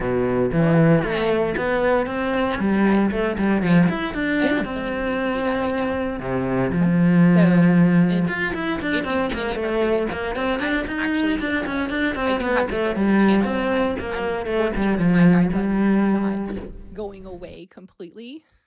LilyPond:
\new Staff \with { instrumentName = "cello" } { \time 4/4 \tempo 4 = 116 b,4 e4 a4 b4 | c'4 g4 a8 g8 f8 e'8 | d'4 c'2. | c4 f2. |
f'8 e'8 d'8 c'8 ais8 a4 ais8 | c'8 d'8 dis'4 d'8 cis'8 d'8 c'8 | b8 a8 g4 c'4 ais4 | a8 g8 f4 g2 | }